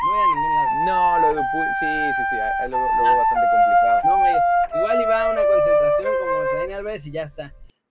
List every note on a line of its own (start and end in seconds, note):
0.00 0.33 C6
0.35 0.66 A#5
0.66 1.32 A5
1.35 2.68 G5
2.72 3.34 A5
3.34 4.01 F5
4.02 4.33 G5
4.33 4.66 F5
4.70 5.35 E5
5.35 6.02 D5
6.03 6.70 C5